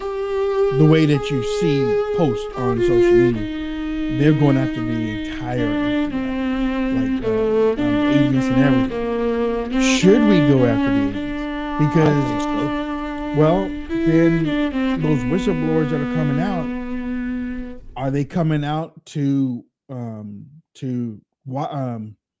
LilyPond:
\new Staff \with { instrumentName = "viola" } { \time 4/4 \tempo 4 = 108 g'2 gis'2~ | gis'8 g'8 f'4 dis'2~ | dis'2 d'4 c'4~ | c'4 a4 d'4 c'4 |
ais4. c'8 d'4 cis'4 | d'1~ | d'4 e'4 d'8 c'8 b4~ | b1 | }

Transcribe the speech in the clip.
The way that you see post on social media, they're going after the entire FBI, like uh, um, the agents and everything. Should we go after the agents? Because so. Well, then those whistleblowers that are coming out, are they coming out to um to um